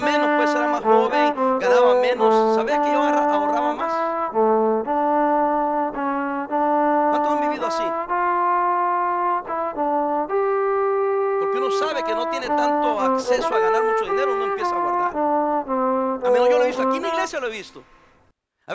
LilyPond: \new Staff \with { instrumentName = "trombone" } { \time 4/4 \tempo 4 = 111 d'4. a8 d'8 c'8 b4 | a4 d'2 e'4 | a4 d'2 cis'4 | d'2 e'4 f'4~ |
f'4. e'8 d'4 g'4~ | g'2 e'4 d'4 | c'8 b16 e'16 a'4 g'4 f'4 | d'4 c'4 b4 c'8 e'8 | }